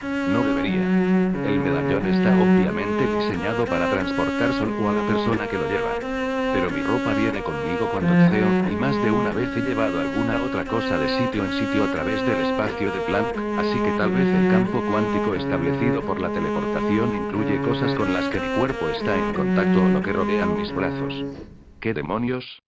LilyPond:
\new Staff \with { instrumentName = "cello" } { \time 4/4 \tempo 4 = 90 cis'4 fis4 cis4 fis4 | gis4 ais8 c'8 cis'4 gis4 | ais4 c'4 cis'4 ais4 | f8 fis8 gis4 cis'2 |
c'4 cis'4 c'4 ais4 | gis4 fis4 gis4 cis4 | gis2 cis4 cis'8 c'8 | ais8 gis8 fis4 gis4 cis4 | }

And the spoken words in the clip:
No debería. El medallón está obviamente diseñado para transportar solo a la persona que lo lleva. Pero mi ropa viene conmigo cuando ceo, y más de una vez he llevado alguna otra cosa de sitio en sitio a través del espacio de Planck, así que tal vez el campo cuántico establecido por la teleportación incluye cosas con las que mi cuerpo está en contacto o lo que rodean mis brazos. ¿Qué demonios?